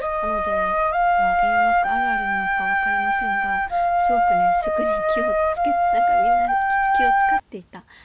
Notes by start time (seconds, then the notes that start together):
0.00 D#5
0.92 F5
1.83 G5
3.69 F5
4.62 D#5
5.56 F5
6.47 G5